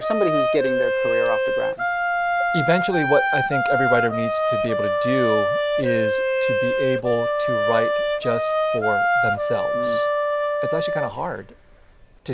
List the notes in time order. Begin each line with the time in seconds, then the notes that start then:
0.00 D#5
0.57 C5
1.77 F5
2.91 G5
3.50 F5
4.09 D#5
4.67 D5
5.82 C5
7.03 D5
8.21 D#5
8.80 F5
9.36 D5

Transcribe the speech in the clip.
somebody who's getting their career off the ground? eventually what i think every writer needs to be able to do is to be able to write just for themselves. Mm. It's actually kind of hard to